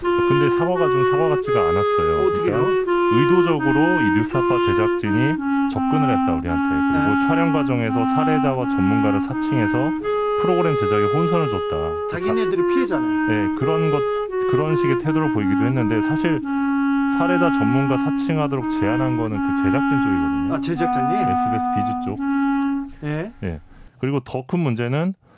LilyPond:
\new Staff \with { instrumentName = "clarinet" } { \time 4/4 \tempo 4 = 84 f'4 fis'4 gis'4. fis'8 | f'4 dis'4 f'4 dis'8 cis'8 | c'4 cis'2 c'4 | cis'4 dis'4 gis'2~ |
gis'4 fis'8 f'8 dis'4 gis'4 | fis'8 f'8 dis'8 cis'8 dis'4 cis'4~ | cis'2 dis'4 cis'4~ | cis'4 b2 cis'4 | }